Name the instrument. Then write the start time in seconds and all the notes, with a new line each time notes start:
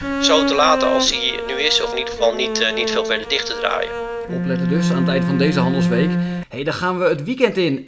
cello
0.01 C#4
0.54 C4
1.10 A#3
2.16 A3
3.22 A#3
4.28 F3